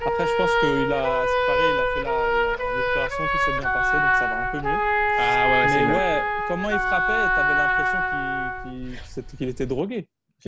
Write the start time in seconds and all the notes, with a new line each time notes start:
0.00 A#4
1.03 B4
2.05 A#4
2.59 B4
3.09 C#5
3.62 F#4
4.63 G#4
6.69 F#4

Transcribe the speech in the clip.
Après, je pense qu'il a, à ce qui paraît, il a fait la- la- l'opération, tout s'est bien passé, donc ça va un peu mieux. Ah ouais, Mais vrai. ouais, comment il frappait, tu avais l'impression qu'il c'était- qu'il était drogué,